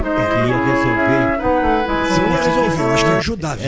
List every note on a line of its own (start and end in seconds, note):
0.00 0.46 G#3
0.00 0.23 D#4
0.00 0.48 C5
0.00 0.48 D#5
0.26 0.37 E4
0.38 0.49 F#4
0.48 0.94 C#3
0.48 1.36 E4
0.48 1.38 G#4
0.48 0.94 C#5
0.94 1.39 C#4
0.94 1.40 E5
1.36 1.61 B3
1.36 1.82 D#4
1.36 2.75 B4
1.36 1.86 F#5
1.61 1.84 A3
1.84 2.08 G#3
1.84 3.22 E4
1.84 2.76 G#5
2.08 2.30 F#3
2.30 2.76 E3
2.76 3.22 A3
2.76 3.22 C#5
2.76 3.22 E5